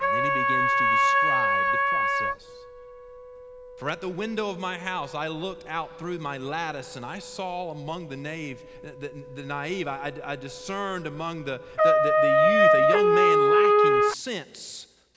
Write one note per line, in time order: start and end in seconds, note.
0.00 2.34 C#5
2.34 11.75 B4
11.78 12.94 D#5
12.94 14.11 G#4